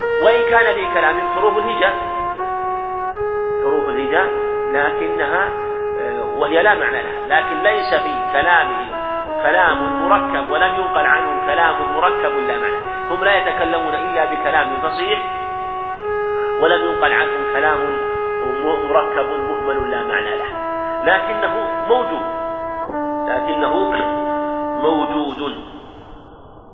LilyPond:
\new Staff \with { instrumentName = "trombone" } { \time 4/4 \tempo 4 = 76 ais'4 f'2 fis'4 | gis'1~ | gis'4~ gis'16 fis'2 e'8 dis'16~ | dis'16 cis'4 fis'2 gis'8.~ |
gis'16 fis'2.~ fis'8.~ | fis'16 gis'2.~ gis'8.~ | gis'2 e'2~ | e'4 d'2. | }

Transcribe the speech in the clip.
وإن كان في كلام حروف الهجاء حروف الهجاء لكنها آه، وهي لا معنى لها. لكن ليس في كلامه كلام مركب ولم ينقل عنهم كلام مركب لا معنى. هم لا يتكلمون إلا بكلام فصيح ولم ينقل عنهم كلام مركب مهمل لا معنى له لكنه موجود. لكنه موجود.